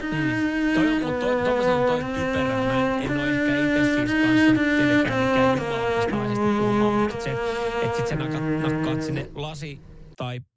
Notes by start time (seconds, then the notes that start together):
0.00 D#4
1.01 B3
2.01 C4
3.07 D4
4.06 D#4
4.55 D4
5.08 C4
5.57 A#3
6.11 G#3
7.09 A#3
8.13 D#3